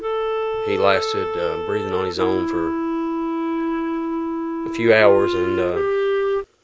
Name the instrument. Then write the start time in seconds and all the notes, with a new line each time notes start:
clarinet
0.00 A4
2.16 E4
4.99 F4
5.72 G4